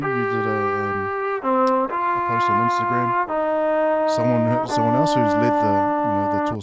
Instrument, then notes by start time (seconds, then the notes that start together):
trombone
0.02 G4
1.42 C4
1.89 F4
3.27 D#4
4.69 D4